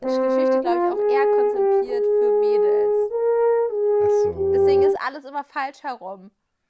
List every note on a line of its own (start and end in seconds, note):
0.02 0.64 C4
0.64 0.92 F4
0.92 1.54 G#4
1.54 1.85 G4
1.88 3.10 G#4
3.10 3.69 A#4
3.69 4.31 G#4
4.35 4.96 G4